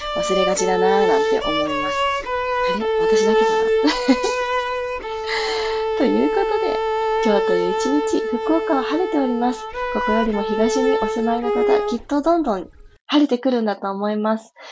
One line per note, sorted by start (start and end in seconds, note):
0.00 0.56 D5
0.57 1.40 A4
1.40 1.67 D5
1.67 2.22 C#5
2.24 2.79 B4
2.79 3.89 A4
3.89 5.00 B4
5.02 9.73 A4
9.73 10.29 B4
10.32 11.41 A4
11.41 11.96 G#4